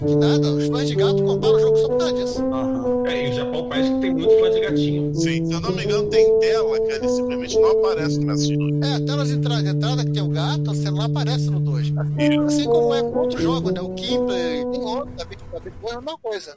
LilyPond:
\new Staff \with { instrumentName = "tuba" } { \time 4/4 \tempo 4 = 128 d2 g4 a4 | b4 c'4 b2 | c'4 a4 d4 e4 | fis8 gis8 a2 b4 |
a4 d2.~ | d1~ | d2 d'4 ais4 | b8 e8 fis4 b2 | }